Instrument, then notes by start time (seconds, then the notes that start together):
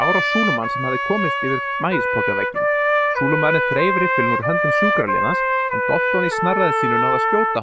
trumpet
0.00 D5
0.62 C#5
1.90 B4
2.54 D5
3.15 B4
3.78 C5
4.42 D5
5.07 C5
5.70 B4
6.31 A4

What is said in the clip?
ára Súlumann sem hafi komist yfir mægispokavegin. Súlumannin þreyfri fyrir núr höndum sjúkrarliðans en Dalton í snarraði sínu náða skjóta